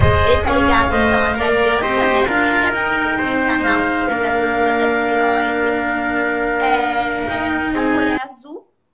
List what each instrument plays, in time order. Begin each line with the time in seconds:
0.00 double bass G#3, cello G#4, trumpet C5, clarinet D#5
0.45 double bass C#4, trumpet C#5, clarinet F5
0.90 double bass A3, cello C5, trumpet D#5
1.35 double bass A#3, cello A#4, trumpet D5
1.78 double bass C4, cello G4, trumpet C5, clarinet D#5
2.27 double bass D4, cello F4, trumpet A#4, clarinet F5
2.72 cello D#4, double bass D#4, clarinet G5
3.18 double bass C4, trumpet C5
3.62 double bass G#3, clarinet F5
4.08 double bass A#3, cello D4, trumpet A#4
7.27 cello D#4, double bass D#4, clarinet G5
7.72 double bass C4, trumpet G#4, clarinet G#5